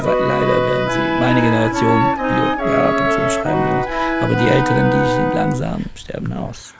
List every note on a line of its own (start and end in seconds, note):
0.00 0.85 B3
0.00 0.87 F#4
0.00 1.73 B4
0.00 0.87 D#5
0.85 1.27 E4
0.85 2.17 E4
0.85 1.72 G#5
1.28 1.71 D#4
1.71 2.13 C#4
1.71 2.16 C#5
1.71 2.16 A5
2.16 2.55 C4
2.16 2.58 D#4
2.16 2.57 D#5
2.16 2.59 G#5
2.55 3.41 C#4
2.55 3.01 G#4
2.55 3.42 C#5
2.55 3.43 E5
3.04 3.47 A4
3.43 3.86 D#4
3.43 3.87 F#4
3.43 5.60 B4
3.43 3.85 F#5
3.85 4.29 E4
3.85 4.30 E4
3.85 4.28 G#5
4.31 5.61 B3
4.31 5.62 D#4
4.31 5.59 F#5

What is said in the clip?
leider werden sie, meine Generation, wir, ja, ab und zu schreiben wir uns, aber die Älteren, die sind langsam, sterben aus.